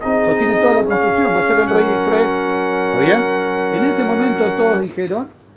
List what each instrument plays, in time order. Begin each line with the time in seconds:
0.00 tuba C4, trombone D#4, horn G#4, trumpet D#5
0.84 trombone C#4, tuba C#4, trumpet F5
1.67 tuba F#3, horn A#4, trumpet F#5